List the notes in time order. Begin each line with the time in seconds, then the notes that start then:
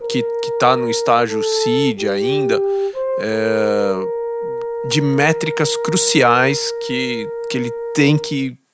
0.00 A#4
1.28 A4
1.97 G4
2.93 C5
3.28 A#4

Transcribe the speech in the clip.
que está no estágio seed ainda, é, de métricas cruciais que, que ele tem que